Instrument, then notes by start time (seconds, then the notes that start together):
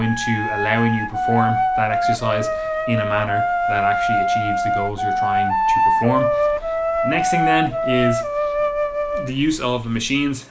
flute
0.00 G#5
1.11 F#5
1.89 F5
2.18 D#5
3.26 F5
4.95 F#5
5.49 A5
6.03 D5
6.61 E5
7.13 F#5
7.71 E5
8.22 D5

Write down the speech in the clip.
into allowing you perform that exercise in a manner that actually achieves the goals you're trying to perform. Next thing then is the use of machines